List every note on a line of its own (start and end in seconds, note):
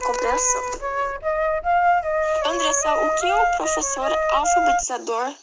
0.00 0.79 B4
0.80 1.20 C#5
1.22 1.62 D#5
1.62 2.02 F5
2.02 2.41 D#5
2.41 2.81 C#5
2.81 3.20 D#5
3.20 3.61 F5
3.62 3.81 D#5
3.81 4.01 C#5
4.01 4.41 D#5
4.41 4.82 F5